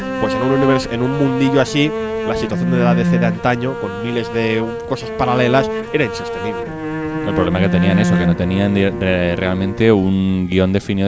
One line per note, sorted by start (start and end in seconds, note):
0.00 0.83 C4
0.84 1.67 A#3
1.67 2.50 A3
2.52 3.34 F3
3.34 5.00 A#3
5.00 5.84 A3
5.84 6.66 A#3
6.66 7.50 D#3
7.50 8.33 F3
8.34 10.01 A#2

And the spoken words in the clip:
Pues en un universo, en un mundillo así, la situación de la DC de antaño, con miles de cosas paralelas, era insostenible. El problema que tenían eso, que no tenían re- realmente un guion definido